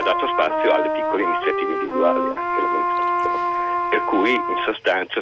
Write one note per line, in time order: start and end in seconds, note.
0.00 0.47 F4
0.48 1.19 D#4
1.19 1.41 F4
1.41 1.88 G4
1.89 2.35 C4
2.35 4.70 F4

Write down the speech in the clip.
ha dato spazio alle piccole iniziative individuali anche l'amministrazione, per cui in sostanza